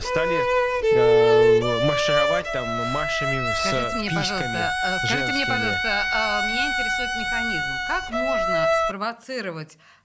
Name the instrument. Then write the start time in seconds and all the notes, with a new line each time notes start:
violin
0.03 B4
0.81 A4
1.61 D5
2.44 E5
4.05 F#5
8.12 E5